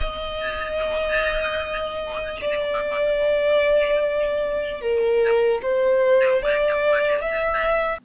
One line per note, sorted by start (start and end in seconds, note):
0.00 2.40 D#5
2.41 4.81 D5
4.81 5.61 A#4
5.62 6.42 C5
6.42 7.21 D5
7.21 7.99 E5